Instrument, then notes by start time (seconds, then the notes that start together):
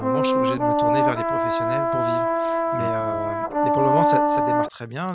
trombone
0.00 C4
0.58 D4
1.14 E4
3.50 D4